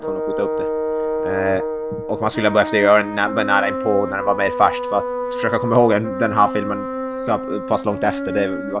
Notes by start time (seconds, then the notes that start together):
0.00 D#3
2.32 D#4
3.23 C4
4.16 B3
6.01 C4
7.87 C#4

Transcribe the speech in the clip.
tvungna att skjuta upp det. Eh, och man skulle ha behövt göra den nära, nära inpå när den var mer färskt för att försöka komma ihåg den här filmen så pass långt efter, det var